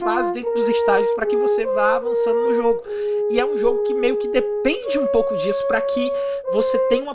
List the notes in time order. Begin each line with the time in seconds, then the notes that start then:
0.00 F4
0.42 A#4
1.21 G#4
1.63 C5
2.02 A#4
2.85 G#4
4.82 C#5
6.43 C5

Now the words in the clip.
fases, dentro dos estágios, para que você vá avançando no jogo. E é um jogo que meio que depende um pouco disso para que você tenha uma